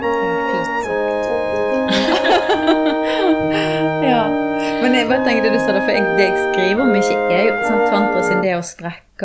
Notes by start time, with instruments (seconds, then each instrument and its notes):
0.00 tuba A#3, trombone C#4, horn A#4, trumpet A#5
0.44 horn C5
0.64 horn A#4
0.82 tuba G#3, trombone D#4, horn C5, trumpet G#5
1.28 tuba A#3
1.51 tuba G#3
1.70 tuba C4
2.09 tuba C#4
2.52 tuba D#4, horn A#4, trumpet G5
3.39 tuba D#3
4.21 tuba D4
5.07 tuba C4, horn C5, trumpet G#5
5.90 tuba A#3, horn G4, trumpet G5
6.75 tuba G#3, horn C5, trumpet F5
7.58 tuba A#3, trombone D4, horn A#4
8.03 horn G#4